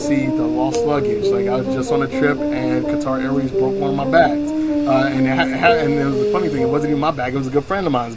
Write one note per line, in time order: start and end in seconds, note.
0.00 0.22 D4
0.22 0.69 D#4
0.71 0.95 A#3
0.95 1.18 G#3
1.20 1.64 G3
1.64 1.86 C4
1.86 2.09 A#3
2.11 2.35 C4
2.37 2.56 D4
2.56 2.79 D#4
2.83 3.04 D4
3.04 3.51 C4
3.51 3.98 G3
4.01 4.23 C4
4.23 4.46 D4
4.46 4.67 D#4
4.67 5.14 D4
5.14 5.61 C4
5.64 6.10 A#3
6.10 6.56 G#3
6.57 7.04 A#3